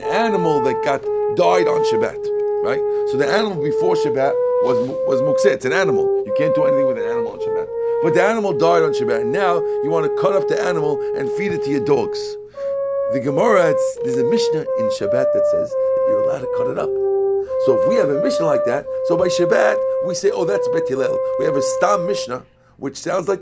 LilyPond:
\new Staff \with { instrumentName = "horn" } { \time 4/4 \tempo 4 = 86 a'4. gis'8 a'4 gis'4~ | gis'4 a'4 b'4 c''4 | g'4 c''4 ais'8 a'8 ais'4 | gis'1~ |
gis'2 cis''4 c''4 | ais'4 c''8 d''4 c''4 b'8 | g'4 c''4 d''4 c''4~ | c''4 b'4 c''2 | }